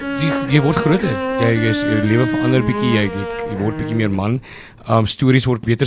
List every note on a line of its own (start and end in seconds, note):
0.00 0.48 C#4
0.48 1.00 A#3
1.01 1.53 C4
1.54 2.05 D4
2.05 2.55 D#4
2.55 3.03 G#3
3.03 3.55 A#3
3.60 4.12 D#3